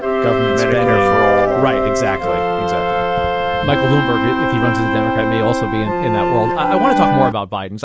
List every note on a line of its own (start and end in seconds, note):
0.00 0.75 C4
0.00 2.20 G4
0.00 0.74 C5
0.00 0.73 E5
0.75 1.46 B3
0.75 1.48 D5
0.75 1.45 F5
1.45 2.19 C4
1.45 6.57 C5
1.45 2.19 E5
2.19 3.66 F3
2.19 3.67 A4
2.19 3.65 F5
3.66 5.85 C4
3.66 5.86 E4
3.66 5.84 G5
5.84 6.94 F3
5.84 6.60 F4
5.84 6.57 A5
6.57 7.32 D4
6.57 7.31 B4
6.57 7.32 G5
6.94 7.30 G3